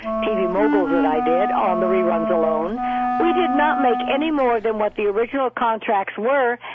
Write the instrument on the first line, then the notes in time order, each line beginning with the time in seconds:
clarinet
0.00 A3
0.55 D4
0.82 C#4
1.09 B3
1.61 A3
2.73 B3